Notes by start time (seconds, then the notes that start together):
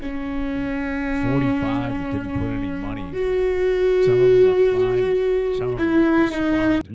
0.00 C#4
3.12 F#4
5.78 E4
6.31 D#4